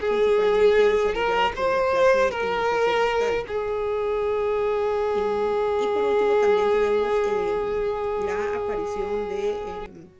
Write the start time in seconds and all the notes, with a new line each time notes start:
0.00 G#4
1.14 A#4
1.56 C5
2.31 A#4
3.47 G#4